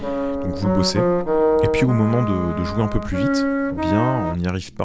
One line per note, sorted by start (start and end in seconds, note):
0.00 0.62 C#3
0.62 0.93 F#3
0.93 1.24 F3
1.24 1.86 D#3
1.86 3.10 G#3
3.11 3.73 C#4
3.76 4.35 D#4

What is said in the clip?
donc vous le bossez. Et puis au moment de, jouer un peu plus vite, bien, on n'y arrive pas